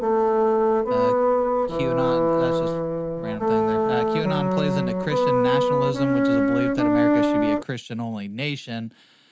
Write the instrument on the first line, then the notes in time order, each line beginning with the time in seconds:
bassoon
0.00 A3
0.84 B3
1.68 E3
3.38 A3
4.23 F#3
5.08 B3
5.92 C#4
6.76 D4